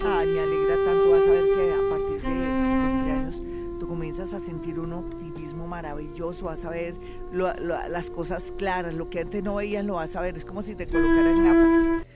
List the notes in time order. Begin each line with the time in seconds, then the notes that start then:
0.00 G4
2.22 C4
3.28 F4
10.92 E4